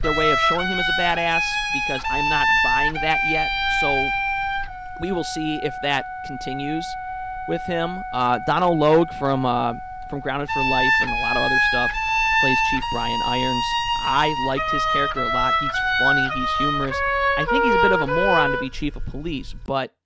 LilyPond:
\new Staff \with { instrumentName = "oboe" } { \time 4/4 \tempo 4 = 103 e''4 fis''4 gis''4. a''8~ | a''4 g''2. | fis''1~ | fis''1~ |
fis''2 a''4 gis''4~ | gis''8 a''4. ais''2~ | ais''4 dis''4 e''4 fis''4 | dis''4 cis''4 ais'4 b'4 | }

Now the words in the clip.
their way of showing him as a badass because I'm not buying that yet. So we will see if that continues with him. Uh, Donal Logue from uh, from Grounded for Life and a lot of other stuff plays Chief Brian Irons. I liked his character a lot. He's funny, he's humorous. I think he's a bit of a moron to be chief of police, but